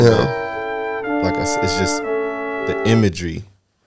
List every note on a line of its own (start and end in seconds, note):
0.00 1.02 C#4
0.00 1.04 E4
0.00 0.50 A#4
0.07 1.03 G5
0.53 2.53 A4
1.03 2.03 D4
1.03 2.02 D4
1.03 2.03 F5
2.02 3.03 A3
2.02 3.02 C#4
2.02 3.03 E5
2.56 3.03 G4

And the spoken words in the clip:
Yeah. But like I said, it's just the imagery